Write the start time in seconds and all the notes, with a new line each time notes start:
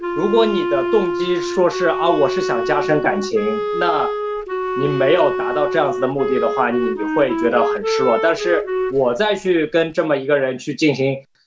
0.00 F4
1.68 F#4
3.33 G#4
4.46 F#4
6.15 G#4
6.68 F#4
6.95 D#4
7.26 E4
7.50 G#4
7.80 A4
8.36 G#4
8.64 F#4